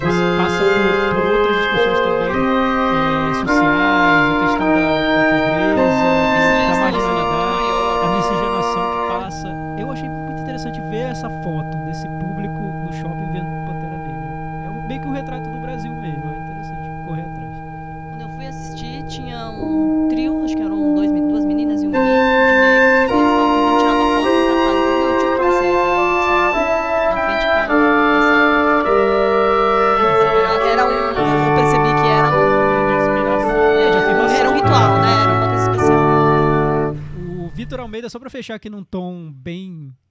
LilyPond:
<<
  \new Staff \with { instrumentName = "oboe" } { \time 4/4 \tempo 4 = 52 f''4 c''4 dis''4 f''4 | g''4 a''4 ais''2 | g''1~ | g''1~ |
g''2. a''4 | ais''2 a''4. g''8 | f''4 e''2 d''4~ | d''4 fis''4 e''4 d''4 | }
  \new Staff \with { instrumentName = "flute" } { \time 4/4 c''2. ais'4~ | ais'4 c''4 d''2 | ais'1~ | ais'1~ |
ais'2. c''4 | ais'4 c''4. d''8 e''4 | d''2 cis''4 a'4 | b'4 a'8 g'4 fis'4. | }
  \new Staff \with { instrumentName = "trombone" } { \time 4/4 gis'2 g'4 f'4 | dis'2 f'2 | dis'1~ | dis'1~ |
dis'1 | f'4 g'4 f'4 e'4 | a'4 ais'4 a'8 g'8 fis'4 | d'2 cis'4 a4 | }
  \new Staff \with { instrumentName = "tuba" } { \time 4/4 f8 g8 gis8 ais8 c'4 d'4 | dis'4 c'4 ais2 | dis1~ | dis1~ |
dis4 dis'4 d'4 c'4 | d'4 e'4 f'4 cis'4 | d'4 g4 a4 d4 | g4 a4 a,4 d4 | }
>>